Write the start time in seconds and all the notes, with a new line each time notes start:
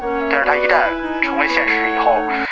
0.00 A#3 C#4 C#5 F#5
0.19 E5
0.40 B3 F#4 B4 D5
0.84 E4 G#5
1.02 D#4
1.22 C#4 C#5
1.46 B3
1.64 A3 F#5
2.11 D#4
2.29 C#4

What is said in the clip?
但是它一旦成为现实以后，